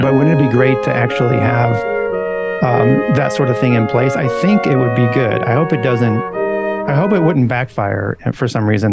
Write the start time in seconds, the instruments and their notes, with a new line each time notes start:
0.00 tuba C4, trombone D#4, horn G#4, trumpet G#5
0.53 tuba G#3, trombone G#4, horn C5
1.07 tuba C#4, horn C#5, trumpet F5
1.30 tuba C4
1.59 tuba A#3, trombone A#4
1.84 tuba G#3
2.09 tuba F#3, trumpet D#5
2.63 tuba G#3, trombone G#4, horn C5
3.69 tuba C#4, horn C#5, trumpet F5
4.22 tuba A#3, trombone F#4, trumpet F#5
4.49 trumpet F5
4.74 tuba B3, trumpet D#5
4.99 horn B4
5.25 tuba F#3, horn A#4, trumpet C#5
6.32 tuba G3, trombone D#4, trumpet D#5
6.83 tuba G#3, horn G#4, trumpet B4